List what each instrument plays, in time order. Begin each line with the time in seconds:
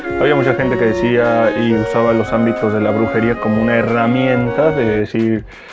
0.00 bassoon C#4, viola F4, horn G#4, trumpet F5
0.27 horn C#5
0.58 bassoon F#3, viola F#4, trumpet A#5
0.83 viola F4
1.12 bassoon G#3, viola D#4, horn C5, trumpet G#5
1.67 bassoon A#3, viola A#4, horn C#5, trumpet F#5
2.24 bassoon C4, viola G#4, horn D#5
2.75 bassoon C#4, horn C#5, trumpet F5
3.33 bassoon G#3, horn C5, trumpet D#5
3.91 bassoon C#4, horn C#5, trumpet F5
4.42 bassoon A#3, viola C#4, trumpet F#5
4.76 viola D#4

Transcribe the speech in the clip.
había mucha gente que decía y usaba los ámbitos de la brujería como una herramienta de decir,